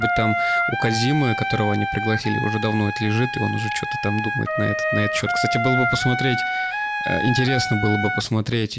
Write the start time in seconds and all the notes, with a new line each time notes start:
0.00 F5
0.71 G5
2.22 G#5
4.46 D#5
5.25 F5
5.99 F#5
6.71 G#5
7.46 F#5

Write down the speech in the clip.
быть, там у Казимы, которого они пригласили, уже давно это лежит, и он уже что-то там думает на этот, на этот счет. Кстати, было бы посмотреть, интересно было бы посмотреть